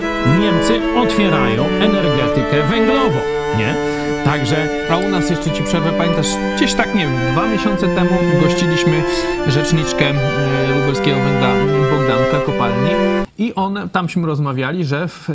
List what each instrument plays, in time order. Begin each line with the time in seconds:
0.00 cello G#3, viola E4, violin B4 E5
0.40 violin D5
0.77 cello A3, violin A4 C#5
1.18 cello G3
1.55 cello F#3, viola D4, violin D5
1.93 cello D3
2.32 cello A3, violin E5
2.71 viola C#4
3.11 cello D3, viola D4, violin F#5
4.66 cello D4
5.47 cello G3, violin B4 D5
6.22 violin G5
7.02 cello C4, viola E4, violin C5
7.78 cello F3, viola F4, violin A5
8.57 cello F4
8.94 cello E4
9.37 cello D4, violin D5
9.74 cello C4
10.13 cello B3, viola G4, violin G5
10.90 cello G3, violin B4 F5
11.66 cello C4, violin E5
11.72 violin C5
12.46 cello G3, violin B4 D5
12.87 viola F4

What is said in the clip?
Niemcy otwierają energetykę węglową. Nie? Także A u nas jeszcze ci przerwę, pamiętasz, gdzieś tak, nie wiem, dwa miesiące temu gościliśmy rzeczniczkę e, lubelskiego węgla Bogdanka Kopalni i on, tamśmy rozmawiali, że